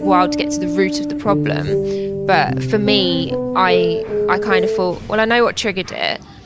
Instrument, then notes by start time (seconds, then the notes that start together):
tuba
0.00 D4
1.25 D3
1.66 G3
2.47 C3
2.85 C4
3.29 B3
3.66 A3
4.07 G#3
4.47 A3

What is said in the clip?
while to get to the root of the problem. But for me, I I kind of thought, well, I know what triggered it,